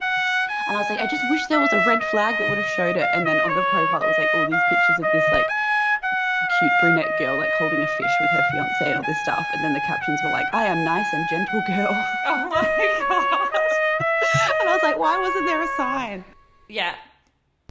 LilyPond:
\new Staff \with { instrumentName = "trumpet" } { \time 4/4 \tempo 4 = 120 fis''4 gis''4 fis''4 e''4 | dis''2 f''8 dis''8 cis''4 | dis''4 f''4 dis''4 gis''4 | fis''4 f''4 dis''2 |
f''4 fis''4 gis''2 | fis''4 gis''2 fis''4~ | fis''4 dis''4 cis''4 dis''4 | e''4 dis''4 cis''2 | }